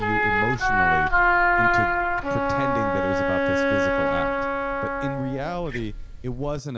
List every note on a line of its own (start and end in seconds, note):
0.00 0.56 G#4
0.60 1.10 F#4
1.10 2.21 F4
2.22 5.56 C#4